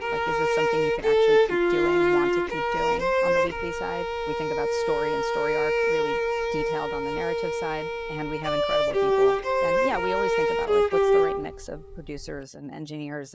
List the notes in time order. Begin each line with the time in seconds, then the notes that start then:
0.00 A#4
1.02 A4
1.49 F4
2.50 A#4
2.99 C5
3.50 A#4
8.43 D5
8.93 G4
9.43 C5
9.94 A#4
10.67 G#4
10.91 G4